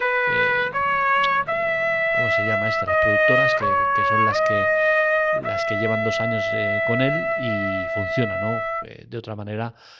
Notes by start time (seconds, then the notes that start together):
0.00 B4
0.72 C#5
1.47 E5
2.87 D#5
3.60 C#5
4.31 D#5
5.44 E5